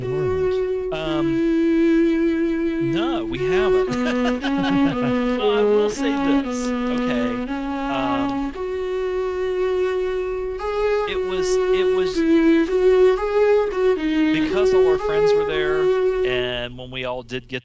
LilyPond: \new Staff \with { instrumentName = "viola" } { \time 4/4 \tempo 4 = 116 fis'2 e'2~ | e'2~ e'8 fis'4 b8~ | b8 cis'4 b4 gis4 cis'8~ | cis'8 b2 cis'4.~ |
cis'8 fis'2.~ fis'8~ | fis'8 gis'4 fis'2 e'8~ | e'8 fis'4 gis'4 fis'8 dis'4 | fis'4 gis'4 fis'2 | }